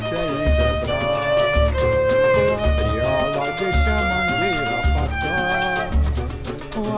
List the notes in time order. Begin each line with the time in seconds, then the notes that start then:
0.00 D#5
0.86 D5
1.73 C5
2.57 D#5
3.40 F5
5.09 G5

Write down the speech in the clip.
que ainda é bravo. Vou abrir ala, deixa a mangueira passar. Vou